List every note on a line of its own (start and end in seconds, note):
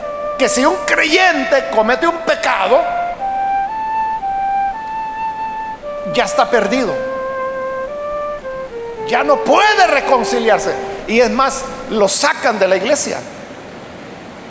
0.00 1.05 D5
1.07 2.62 E5
2.62 3.14 F5
3.18 3.66 G5
3.66 4.19 A5
4.20 4.72 G5
4.72 5.78 A5
5.81 6.85 D5
6.85 7.87 C5
7.87 8.39 D5
8.42 8.68 C5
8.70 8.96 A#4
8.96 9.99 A4
9.99 11.04 G4